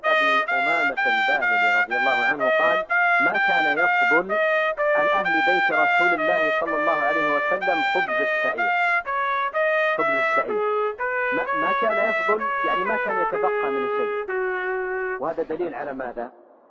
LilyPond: \new Staff \with { instrumentName = "trumpet" } { \time 4/4 \tempo 4 = 126 dis''4 f''4 g''4 f''4 | g''4 dis''4 f''4 g''4 | f''4 dis''4 d''4 g''4 | f''4 dis''4 d''2 |
g''4 dis''4 f''4 cis''4 | dis''4 e''4 gis'4 b'4 | cis''4 e''4 cis''4 b'8 a'8 | gis'2 fis'2 | }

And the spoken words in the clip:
أبي أمامة الباهلي رضي الله عنه قال ما كان يفضل عن أهل بيت رسول الله صلى الله عليه وسلم خبز الشعير. خبز الشعير. ما, ما كان يفضل يعني ما كان يتبقى من شيء. وهذا دليل على ماذا؟